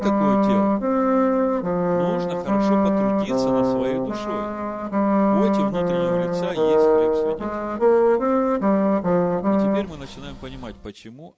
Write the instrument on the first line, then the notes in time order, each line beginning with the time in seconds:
bassoon
0.00 G3
0.80 C4
1.62 F3
2.46 G3
3.26 C3
4.08 G#3
4.91 G3
5.71 F3
6.54 D#3
7.39 G#3
7.79 A#3
8.19 C4
8.60 G3
9.02 F3
9.41 G3